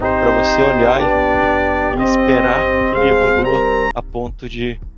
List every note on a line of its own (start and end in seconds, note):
0.00 0.97 C4
0.00 0.98 D#4
0.00 2.94 G4
0.00 0.99 C5
0.98 1.97 B3
0.98 1.96 D4
0.98 1.97 D5
1.98 3.91 C4
1.98 2.94 C4
1.98 2.94 D#5
2.94 3.42 G#3
2.94 3.44 G#4
2.94 3.43 F5
3.42 3.91 G3
3.42 3.91 A#4
3.42 3.91 A#5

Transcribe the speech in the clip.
para você olhar e, e, e, esperar que ele evolua a ponto de